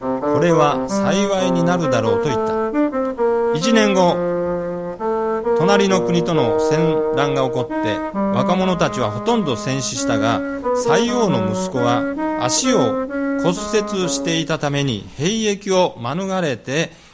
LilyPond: \new Staff \with { instrumentName = "bassoon" } { \time 4/4 \tempo 4 = 133 c8 d8 e8 c8 g4 c4 | c'8 ais8 a4 d'8 c'8 ais4 | c'4 f2 a4 | ais4 ais,4 dis2~ |
dis4 dis'4 g4 gis4~ | gis2 cis'4. b8 | ais8 gis8 fis4 cis'4 dis'4 | c'4 cis'4 gis4 cis4 | }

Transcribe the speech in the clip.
これは幸いになるだろうと言った一年後、隣の国との戦乱が起こって、若者たちはほとんど戦死したが、西王の息子は足を骨折していたために兵役を免れて